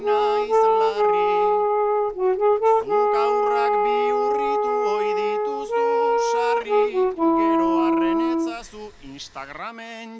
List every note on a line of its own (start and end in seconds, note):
0.00 0.46 G#4
0.46 0.92 A4
0.92 2.11 G#4
2.13 2.36 F#4
2.36 2.58 G#4
2.58 2.82 A4
2.85 5.68 G#4
5.68 6.63 A#4
6.65 6.89 G#4
6.89 7.13 F#4
7.14 8.56 E4